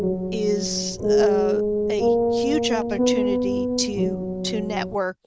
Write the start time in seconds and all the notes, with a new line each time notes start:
0.00 F#3
1.02 G#3
1.99 A#3
2.97 B3
3.97 F#3